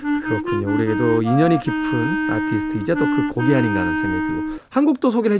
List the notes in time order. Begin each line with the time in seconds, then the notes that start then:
0.00 D4
0.21 D#4
0.43 F4
0.63 D4
0.83 D#4
1.22 A#3
1.64 D#4
2.91 D4
3.35 D#4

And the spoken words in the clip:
그렇군요. 우리에게도 인연이 깊은 아티스트이자 또 그 곡이 아닌가 하는 생각이 들고 한 곡도 소개를 해